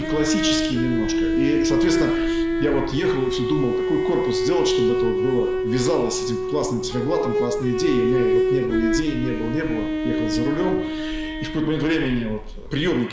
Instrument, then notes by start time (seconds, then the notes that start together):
viola
0.00 D#4
0.75 E4
2.93 F#4
6.90 G#4
7.63 F#4
8.70 E4
9.05 D#4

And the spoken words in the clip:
и классические немножко. И, соответственно, я вот ехал и все думал, какой корпус сделать, чтобы это вот было, вязалось с этим классным циферблатом, классные идеи. У меня вот не было идей, не было, не было. Ехал за рулем. И в какой-то момент времени вот приемник